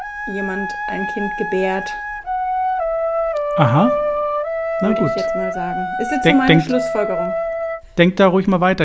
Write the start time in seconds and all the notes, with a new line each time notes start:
0.00 G#5
2.24 F#5
2.79 E5
3.33 D5
4.43 E5
5.53 F#5
6.69 E5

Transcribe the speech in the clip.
jemand ein Kind gebärt. Aha. Na würde gut. ich jetzt mal sagen. Ist jetzt denk, so meine denk, Schlussfolgerung. Denk da ruhig mal weiter.